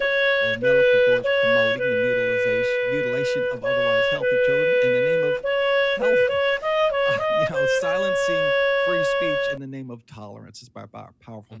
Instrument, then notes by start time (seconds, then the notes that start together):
clarinet
0.00 C#5
0.61 B4
1.23 C#5
1.78 B4
3.62 C#5
4.20 B4
5.43 C#5
6.00 B4
6.28 C#5
6.61 D#5
6.91 C#5
7.18 D#5
7.52 C5
7.81 C#5